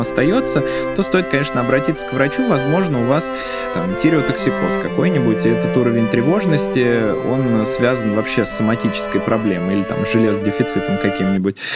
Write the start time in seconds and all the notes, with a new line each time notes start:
0.00 C3 E4 G4 C5
0.99 C4 G4 C5 E5
1.94 B3 D5 G5
2.91 C4 C5 E5
3.42 B3
3.89 A3 F4 F5
4.36 G3 G4 E5
4.83 F3 A4 D5
5.81 G3 G4 B4
6.77 C3 C5 E5
7.76 C4
8.49 G#3 B4 D5
9.44 A3 A4 C#5
10.40 D4 D5 F5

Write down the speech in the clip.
остается, то стоит, конечно, обратиться к врачу. Возможно, у вас там тиреотоксикоз какой-нибудь, и этот уровень тревожности, он связан вообще с соматической проблемой или там железодефицитом каким-нибудь.